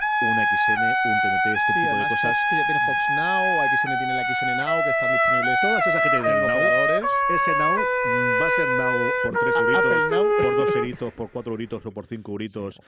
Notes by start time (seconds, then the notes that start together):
0.00 G#5
0.77 F#5
1.54 G#5
3.86 F#5
4.65 E5
5.43 F#5
5.80 E5
6.22 D#5
7.02 C#5
7.76 B4
9.34 A#4
10.10 G#4